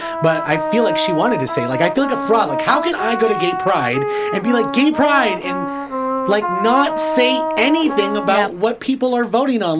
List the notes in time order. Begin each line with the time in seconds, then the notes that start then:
0.00 E4
0.49 D#4
1.47 E4
1.71 D#4
1.98 C#4
2.46 D#4
2.67 E4
2.97 F#4
3.93 G#4
4.42 C#4
4.91 D#4
5.41 C#4
5.89 C4
6.41 F4
6.87 D#4
7.87 C#4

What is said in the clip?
but I feel like she wanted to say like I feel like a fraud. Like how can I go to gay pride and be like gay pride and like not say anything about Yep. what people are voting on.